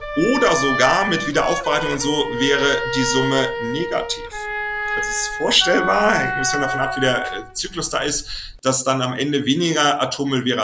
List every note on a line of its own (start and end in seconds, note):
0.00 1.32 D5
1.32 1.63 C#5
1.63 1.96 B4
1.99 4.29 A#4
4.31 5.58 G#4
5.58 7.56 F#4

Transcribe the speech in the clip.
oder sogar mit Wiederaufbereitung und so wäre die Summe negativ. Das ist vorstellbar, hängt ein bisschen davon ab, wie der äh, Zyklus da ist, dass dann am Ende weniger Atommüll wäre.